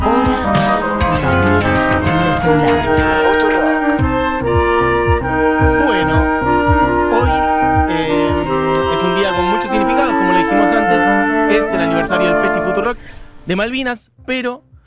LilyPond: <<
  \new Staff \with { instrumentName = "flute" } { \time 4/4 \tempo 4 = 149 gis'4 dis''4 c''4 gis'4 | dis''4 f''2 g''4~ | g''2 a''4 ais''4~ | ais''4 g''2. |
ais''4. gis''8 g''4. gis''8 | ais''2. a''4 | g''4 a''4 f''2 | e''8 d''8 e''4 d''2 | }
  \new Staff \with { instrumentName = "oboe" } { \time 4/4 dis'2. f'4 | g'4 c''4 ais'2~ | ais'2 c''4 d''4~ | d''4 ais'2.~ |
ais'1~ | ais'4 c''2.~ | c''8 ais'8 a'2.~ | a'4. g'8 f'2 | }
  \new Staff \with { instrumentName = "clarinet" } { \time 4/4 c'4 ais4 gis8 ais8 c'8 d'8 | dis'2 d'4 dis'4~ | dis'2. f'4~ | f'4 dis'2. |
f'8 dis'8 f'4 dis'2 | f'4 g'2 f'4 | e'2. d'4~ | d'4 cis'4 a2 | }
  \new Staff \with { instrumentName = "bassoon" } { \time 4/4 gis4 g4 gis4 f4 | c'4 gis4 ais4 dis4~ | dis4 dis'8 d'8 c'4 ais4~ | ais4 dis2 dis'4 |
d'2 dis'2 | d'4 c'4 e'4 f'4 | c'4 cis'4 d'4 f8 g8 | a4 a,4 d2 | }
>>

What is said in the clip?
Hora Matías Mesoulán. Futurock. Bueno, hoy eh, es un día con muchos significados, como lo dijimos antes. Es el aniversario del Festi Futurock de Malvinas, pero